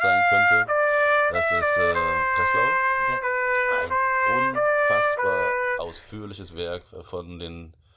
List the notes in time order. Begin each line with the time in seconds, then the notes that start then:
0.00 F5
0.68 D5
1.33 E5
1.61 D5
1.94 C5
3.22 B4
3.89 C5
4.54 D5
5.17 B4